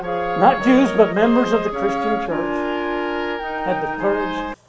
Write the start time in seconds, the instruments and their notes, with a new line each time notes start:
0.00 bassoon F3, clarinet G#4, oboe C#5, flute F5
0.57 bassoon F#3, clarinet A#4, flute D#5
1.13 bassoon G#3, clarinet G#4, oboe C5
1.70 bassoon C#4, oboe C#5, flute F5
2.27 bassoon D4, clarinet F4, oboe A#4, flute G#5
3.39 clarinet D#4, bassoon D#4, flute G5
3.96 bassoon G#3, oboe C5, flute G#5